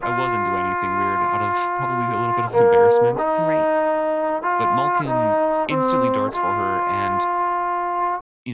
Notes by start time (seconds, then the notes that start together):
0.02 F4
2.51 A#3
3.18 D#4
4.42 F4
5.05 D#4
5.68 C4
6.32 F4